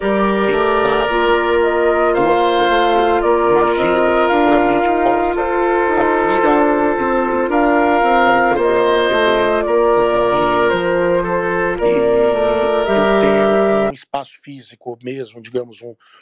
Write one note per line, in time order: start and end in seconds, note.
0.00 0.51 G3
0.00 1.07 G4
0.00 2.13 A#4
0.00 1.59 D5
0.51 1.04 A3
1.08 2.69 A#3
1.08 12.86 F4
1.62 2.14 D#5
2.13 3.20 C5
2.13 3.21 F5
2.69 3.23 A3
3.21 3.75 A#3
3.21 5.35 A#4
3.21 3.75 D5
3.75 4.29 C4
3.75 4.27 D#5
4.27 4.83 D4
4.27 5.34 F5
4.83 5.35 D#4
5.35 5.87 F4
5.35 7.49 A4
5.35 7.51 C5
5.87 6.41 D#4
6.42 6.96 D4
6.98 7.48 C4
7.48 8.02 D4
7.48 8.55 A#4
7.48 8.58 F5
8.02 8.56 C4
8.55 9.10 A#3
8.55 9.62 C5
8.55 9.62 D#5
9.11 9.65 A3
9.62 10.72 A#3
9.62 11.23 A#4
9.62 10.69 D5
10.69 11.79 F3
10.69 11.76 C5
11.23 11.76 A4
11.77 12.32 A#3
11.77 13.90 A#4
11.77 12.84 D5
12.32 12.86 A3
12.84 13.90 G3
12.84 13.90 G4
12.84 13.90 E5